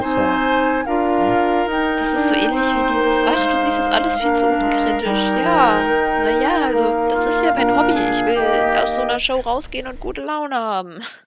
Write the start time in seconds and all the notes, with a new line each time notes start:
0.00 C4 D#4 C5 G#5
0.85 D4 F4 A#4 F5
1.66 D#4 G5
2.14 D4
2.50 C4 C5
2.94 A#3
3.34 G#3 F5
4.19 A#3 D4 A#4
4.59 G#3
5.03 G3 D#4 G5
5.41 F3
5.85 D#3
6.70 A#3 F5
7.12 F4
7.51 A#2 D4 A#4
7.94 G#4
8.34 D#3 A#3 G4 D#5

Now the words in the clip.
Spaß haben. Ne? Das ist so ähnlich wie dieses: „Ach, du siehst das alles viel zu unkritisch.“ Ja, na ja, also, das ist ja mein Hobby. Ich will aus so 'ner Show rausgehen und gute Laune haben.